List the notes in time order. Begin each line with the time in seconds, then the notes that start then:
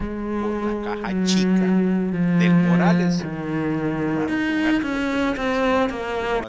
0.00 G#3
1.06 F#3
2.12 F3
3.23 D#3
4.28 D#4
4.82 C#4
5.36 C4
5.89 A#3